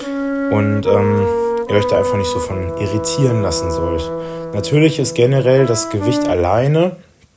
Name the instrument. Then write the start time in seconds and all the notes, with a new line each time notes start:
bassoon
0.00 C#4
0.84 A#3
1.65 B3
2.48 E3
5.55 E4
5.99 D4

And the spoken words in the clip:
Und ähm, ihr euch da einfach nicht so von irritieren lassen sollt. Natürlich ist generell das Gewicht alleine